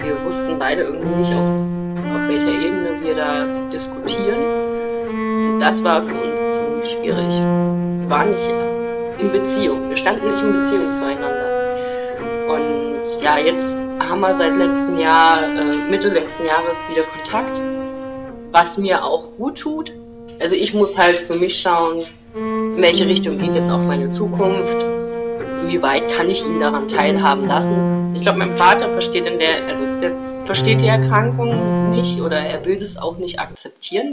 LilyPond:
\new Staff \with { instrumentName = "double bass" } { \time 4/4 \tempo 4 = 59 c'4 f4 d'4 c'4 | ais4 a4 ais4 f4 | ais4 c'4 cis'4 b4 | ais4 c'4 cis'4 d'4 |
dis'4 c'4 ais2~ | ais2 a8 g8 f4 | ais4 c'8 ais8 a8 g8 f4 | ais4 c'4 c4 f4 | }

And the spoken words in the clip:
wir wussten beide irgendwie nicht, auf, auf welcher Ebene wir da diskutieren. Und das war für uns ziemlich schwierig. Wir waren nicht in Beziehung. Wir standen nicht in Beziehung zueinander. Und ja, jetzt haben wir seit letztem Jahr, äh, Mitte letzten Jahres wieder Kontakt, was mir auch gut tut. Also ich muss halt für mich schauen, in welche Richtung geht jetzt auch meine Zukunft, inwieweit kann ich ihn daran teilhaben lassen. Ich glaube, mein Vater versteht in der, also der versteht die Erkrankung nicht oder er will es auch nicht akzeptieren,